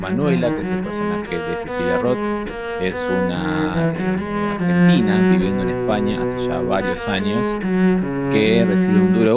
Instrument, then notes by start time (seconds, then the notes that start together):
cello
0.00 F#3
0.22 F3
0.41 D#3
0.62 F#3
0.83 G#3
1.25 A#3
1.67 B3
2.04 G#3
2.49 A#3
2.91 B3
3.34 D#3
3.73 E3
3.98 F#3
4.18 G#3
4.59 F3
4.99 F#3
5.43 B2
6.79 B3
6.96 A#3
7.19 G#3
7.62 F#3
8.02 C#3
8.44 F#3